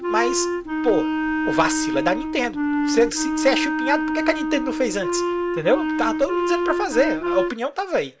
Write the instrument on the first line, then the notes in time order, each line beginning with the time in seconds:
clarinet
0.00 F4
0.64 D#4
2.51 D4
3.12 D#4
4.99 F4
5.61 D#4
6.25 F4
6.88 D#4
7.20 F4